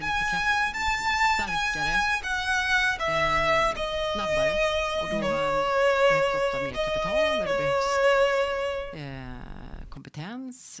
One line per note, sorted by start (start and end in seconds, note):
0.00 0.73 G#5
0.73 1.46 A5
1.46 2.21 G#5
2.23 2.98 F#5
2.99 3.74 E5
3.75 5.22 D#5
5.22 6.72 C#5
6.74 7.46 D#5
7.46 8.96 C#5